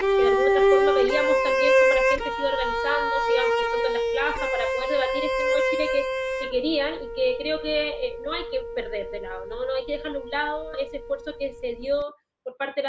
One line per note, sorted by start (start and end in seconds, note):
0.00 1.09 G4
1.09 2.18 C5
2.18 4.36 A#4
4.36 6.51 C5
6.51 11.96 A#4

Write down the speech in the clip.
que de alguna otra forma veíamos también cómo la gente se iba organizando, se iban juntando en las plazas para poder debatir este nuevo Chile que que querían y que creo que eh, no hay que perder de lado, ¿no? No hay que dejarlo a un lado ese esfuerzo que se dio por parte de